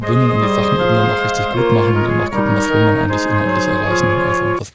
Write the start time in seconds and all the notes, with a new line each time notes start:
0.00 G#3 G#4 C5 D#5
0.39 G3
0.75 F3 F5
1.16 G#3
1.53 A#3 F4 C#5
1.92 G#3 A#4
2.08 G#4
2.31 G3 D#4 A#4
2.67 D#3
3.08 G#3 G#4 C5
3.44 F#3
3.84 F3 F4 C#5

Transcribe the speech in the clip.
bündeln und die Sachen eben dann auch richtig gut machen und eben auch gucken, was will man eigentlich inhaltlich erreichen. Also was